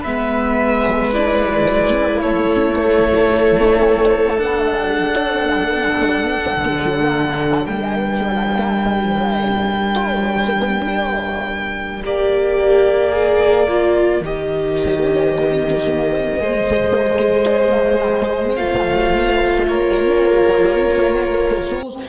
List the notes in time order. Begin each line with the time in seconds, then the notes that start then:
0.00 G#3 B3 B4 E5
1.13 E4 D5
2.21 A3 A4 C#5
4.37 D4 F#5
6.56 D3
7.66 G3 A#4 G5
12.03 A#3 G4 D5
13.12 G#4
13.68 F4
14.20 D#3 G4 D#5
16.39 G#3 G#4 C5
18.55 A3 F4 F5
19.67 A#3 A#4 C#5